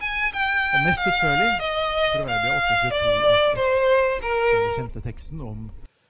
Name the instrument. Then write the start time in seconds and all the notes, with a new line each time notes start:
violin
0.00 G#5
0.33 G5
0.97 F5
1.59 D#5
2.28 F5
2.90 D5
3.55 C5
4.21 A#4